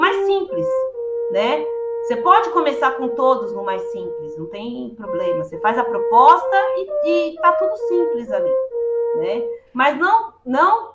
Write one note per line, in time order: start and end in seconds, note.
0.00 0.46 G4
0.48 0.93 C5
0.93 5.04 A#4
5.04 5.50 C5
5.52 6.40 A#4
6.40 6.86 C5
6.87 7.33 D5
7.36 7.78 D#5
7.78 8.24 A#4
8.27 8.71 C5
8.71 9.62 A#4